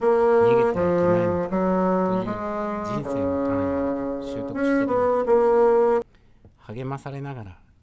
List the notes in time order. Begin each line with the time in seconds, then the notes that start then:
0.00 A#3
0.73 F3
1.50 F#3
2.25 G#3
3.03 C#3
4.53 C#4
4.86 B3
5.26 A#3